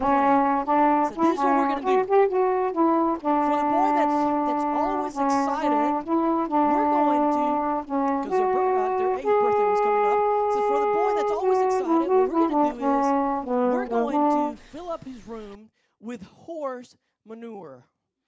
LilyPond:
\new Staff \with { instrumentName = "saxophone" } { \time 4/4 \tempo 4 = 132 cis'4. d'4 e'8 cis'4 | fis'8 g'8 fis'4 e'4 d'4~ | d'2.~ d'16 cis'8.~ | cis'16 d'4 e'4 d'4.~ d'16~ |
d'4~ d'16 cis'4 fis'4.~ fis'16~ | fis'16 gis'2.~ gis'8.~ | gis'4 fis'4 e'8 fis'8 e'8 d'8 | cis'4. b4 ais8 d'4 | }